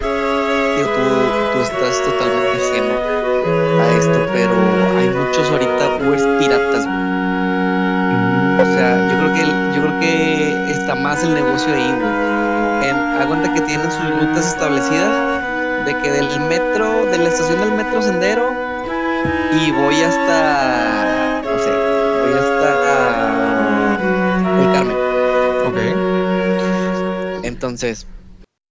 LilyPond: <<
  \new Staff \with { instrumentName = "clarinet" } { \time 4/4 \tempo 4 = 70 e''2. dis''4 | cis''2 dis''4 f''4 | fis''1~ | fis''2 f''4. fis''8~ |
fis''1~ | fis''2 gis''4 a''4 | gis''4 e''4 f''4 fis''4~ | fis''8 e''8 dis''4 cis''2 | }
  \new Staff \with { instrumentName = "violin" } { \time 4/4 cis''4 b'4 cis''4. b'8~ | b'4 ais'4 b'8 ais'8 gis'4 | ais'1~ | ais'4 b'2 ais'4~ |
ais'4 cis''4 b'2~ | b'2. cis''4 | dis''4 cis''2. | b'8 ais'8 b'4 ais'2 | }
  \new Staff \with { instrumentName = "clarinet" } { \time 4/4 gis'2 fis'4. gis'16 fis'16 | gis'4 fis'2 cis'4~ | cis'1~ | cis'4 dis'2 d'4 |
dis'4 cis'4 dis'2~ | dis'2 e'2 | dis'4 gis'2 cis'4 | fis'1 | }
  \new Staff \with { instrumentName = "cello" } { \time 4/4 cis'4 gis4 ais4 b4 | e4 fis4 b4 cis'4 | fis1~ | fis4 b8 ais8 gis4 ais4 |
dis4 ais4 b2~ | b2 e'8 dis'8 cis'4 | c'4 cis'4. b8 ais8 gis8 | fis4 b4 fis2 | }
>>